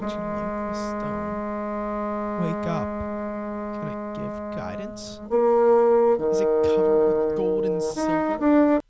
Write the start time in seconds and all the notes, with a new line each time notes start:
0.00 G#3
5.29 A#3
6.18 D#3
7.95 D#4
8.39 D4